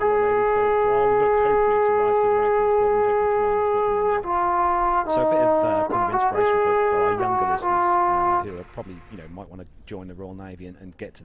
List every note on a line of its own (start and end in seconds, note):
0.00 4.23 G#4
4.23 5.05 F4
5.05 5.90 D#4
5.92 6.12 F4
6.12 6.33 F#4
6.33 7.18 G#4
7.18 7.61 F#4
7.61 8.45 F4